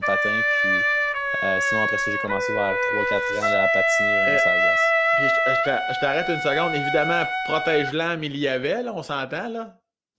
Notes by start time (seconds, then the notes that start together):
0.02 D5
1.13 C#5
2.28 B4
3.41 E5
5.64 F#5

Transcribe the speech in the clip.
patins. Puis, sinon, après ça, j'ai commencé vers 3-4 ans à patiner vraiment sur la glace. Puis je, t'arrête une seconde. Évidemment, protège-lames, il y avait, là, on s'entend, là.